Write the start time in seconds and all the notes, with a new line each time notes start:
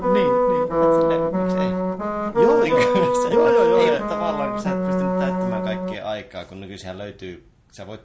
0.00 B3
0.69 E3
1.31 F#3
1.98 G#3
2.34 A#3
2.67 B3
3.30 A#3
3.98 G#3
4.63 F#3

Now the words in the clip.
Niin, niin. Että sille, miksi ei? Joo, joo. se, joo, joo, joo. Ei ole tavallaan, kun sä et pystynyt täyttämään kaikkea aikaa, kun nykyisin löytyy, sä voit